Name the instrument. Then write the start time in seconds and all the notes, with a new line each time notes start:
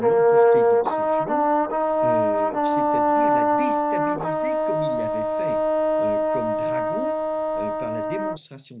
trombone
0.00 A#3
0.89 D#4
1.27 D4
1.70 D#4
2.53 D4
4.23 D#4